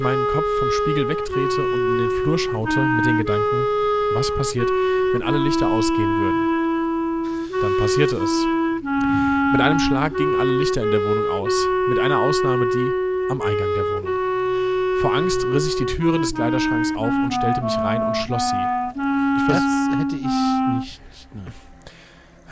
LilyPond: \new Staff \with { instrumentName = "clarinet" } { \time 4/4 \tempo 4 = 92 gis'2 fis'2 | dis'4 gis'2 fis'4 | e'2.~ e'8 fis'8~ | fis'8 e'4 cis'2 fis'8~ |
fis'8 gis'4 fis'2~ fis'8~ | fis'8 gis'4 fis'2~ fis'8~ | fis'8 e'8 dis'4 cis'8 b8 a4 | b4 cis'2 c'4 | }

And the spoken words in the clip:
meinen Kopf vom Spiegel wegdrehte und in den Flur schaute mit den Gedanken, was passiert, wenn alle Lichter ausgehen würden. Dann passierte es. Mit einem Schlag gingen alle Lichter in der Wohnung aus, mit einer Ausnahme die am Eingang der Wohnung. Vor Angst riss ich die Türen des Kleiderschranks auf und stellte mich rein und schloss sie. Ich Das hätte ich nicht. Ne.